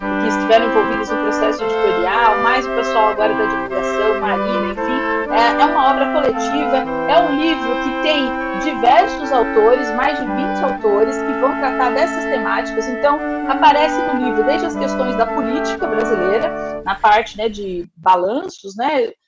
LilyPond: <<
  \new Staff \with { instrumentName = "flute" } { \time 4/4 \tempo 4 = 114 b'4 c''4 d''4 f''4~ | f''4 e''4 c''4 e''4 | d''4 c''4 d''4 e''4 | f''4 g''2.~ |
g''2~ g''8 fis''4 g''8~ | g''8 e''2.~ e''8~ | e''4 fis''4 g''4 fis''4 | e''2 d''2 | }
  \new Staff \with { instrumentName = "oboe" } { \time 4/4 g'2. c''4 | d''4 c''4 g'4 c''4 | b'4 a'4 g'2 | a'8 b'8 c''2. |
cis''8 c''4 a'2 b'8~ | b'8 a'2.~ a'8~ | a'2 b'4 fis'4 | b'4 a'8 g'8 fis'2 | }
  \new Staff \with { instrumentName = "clarinet" } { \time 4/4 d'4 e'4 d'4 a'4 | g'2 e'4 g'4~ | g'8 f'8 e'4 d'4 c'4~ | c'4. d'8 e'2~ |
e'2~ e'8 d'4.~ | d'8 cis'2.~ cis'8~ | cis'4 d'2.~ | d'4 cis'4 a2 | }
  \new Staff \with { instrumentName = "bassoon" } { \time 4/4 g4 c'4 b4 a4 | b4 c'4 c4 c'4 | g4 a4 b4 c'4 | a4 e4 c'2~ |
c'4. cis'4 d'4 g8~ | g8 a2.~ a8~ | a4 d'8 cis'8 b4 a4 | g4 a4 d2 | }
>>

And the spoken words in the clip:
que estiveram envolvidas no processo editorial, mais o pessoal agora da divulgação, Marina, enfim, é, é uma obra coletiva, é um livro que tem diversos autores, mais de 20 autores, que vão tratar dessas temáticas. Então, aparece no livro desde as questões da política brasileira, na parte né, de balanços, né,